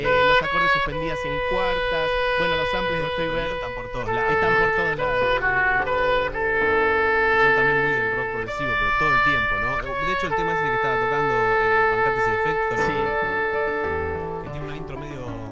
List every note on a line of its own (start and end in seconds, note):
0.03 0.42 B4
0.42 0.87 C#5
0.91 4.06 B4
4.06 4.96 A4
4.97 5.41 B4
5.41 5.85 F#4
5.85 6.30 B4
6.33 8.46 A4
8.46 9.82 D5
9.84 10.29 C#5
10.29 14.47 A4